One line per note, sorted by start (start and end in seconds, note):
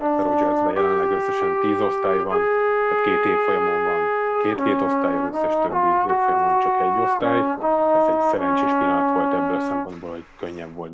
0.00 0.75 D4
0.75 2.27 G4
2.31 4.56 G#4
4.56 5.32 C#4
5.32 5.70 D#4
5.71 6.08 F4
6.08 7.20 F#4
7.20 7.58 C#4
7.61 8.37 D#4
8.37 9.89 C#4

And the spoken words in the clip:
Rogersben jelenleg összesen tíz osztály van, tehát két évfolyamon van két-két osztály, az összes többi évfolyamon csak egy osztály. Ez egy szerencsés pillanat volt ebből a szempontból, hogy könnyebb volt